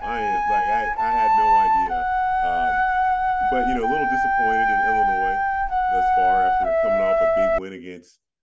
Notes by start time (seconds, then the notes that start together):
0.00 G#5
0.96 A5
1.88 F#5
3.81 G5
5.68 F#5
6.64 E5